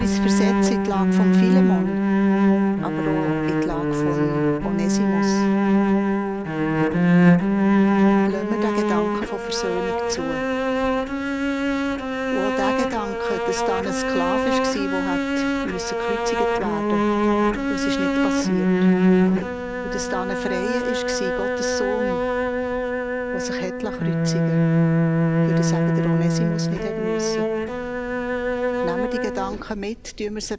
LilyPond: \new Staff \with { instrumentName = "cello" } { \time 4/4 \tempo 4 = 65 g4 fis4 g4 dis4 | d4 g2 dis8 f8 | g4 gis4 ais4 c'4 | cis'4 c'4 ais4 c'4 |
cis'4 ais4 gis4 cis'4 | fis4 b2.~ | b2 e2~ | e4 a4 b2 | }